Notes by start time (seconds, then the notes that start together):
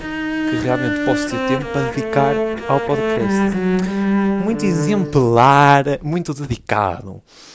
0.00 D#4
0.66 D4
1.30 C4
1.61 A#3
1.94 A3
2.59 A#3
2.90 A3
3.20 G3
3.53 F#3
3.86 G3
4.50 D3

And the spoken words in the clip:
que realmente posso ter tempo para dedicar ao podcast. Muito exemplar, muito dedicado.